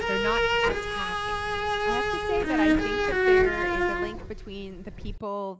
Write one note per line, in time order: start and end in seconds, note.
0.00 0.69 A#4
0.70 2.43 G#4
2.43 2.78 D#4
2.78 3.11 G#4
3.11 3.45 F#4
3.45 4.13 F4